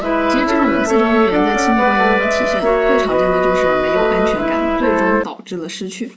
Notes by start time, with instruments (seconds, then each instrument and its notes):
0.00 bassoon G#3, clarinet E4, oboe B4, flute E5
0.44 bassoon C#4, oboe A4
0.66 oboe B4
0.84 bassoon A3, clarinet A4, oboe C#5
1.31 bassoon D4, oboe D5, flute F#5
1.53 bassoon C#4
1.76 bassoon B3, clarinet B4
1.97 bassoon A3
2.17 bassoon G#3, flute E5
2.60 bassoon A#3, clarinet F#4, oboe C#5
3.06 bassoon B3, oboe B4, flute D#5
3.93 bassoon A3
4.33 bassoon G#3, clarinet E4, flute E5
4.79 bassoon A3, oboe A4, flute C5